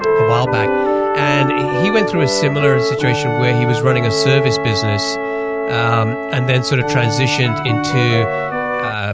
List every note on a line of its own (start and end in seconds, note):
0.00 0.41 A3
0.00 0.43 E4
0.00 0.43 A4
0.00 0.43 C5
0.41 0.63 B3
0.41 2.55 D4
0.41 1.27 G4
0.41 0.85 B4
0.64 0.85 C4
0.85 1.70 D4
0.85 1.66 A4
1.27 2.12 F#4
1.66 1.91 B3
1.66 2.09 D5
1.91 2.12 A3
2.12 2.54 G3
2.12 2.55 B4
2.12 2.99 E5
2.55 2.98 A3
2.55 2.98 C#4
2.55 7.87 A4
2.98 3.82 D3
2.98 3.84 D4
2.98 3.84 F#5
3.82 6.79 A3
3.82 6.79 C#4
3.82 6.80 E5
6.79 7.66 D3
6.79 7.42 D4
6.79 8.07 F#5
7.44 7.66 E4
7.66 8.08 D4
7.66 8.94 F#4
7.87 8.09 B4
8.08 8.50 A#3
8.08 8.51 C#5
8.08 8.50 E5
8.50 8.93 B3
8.50 8.94 B4
8.50 8.93 D5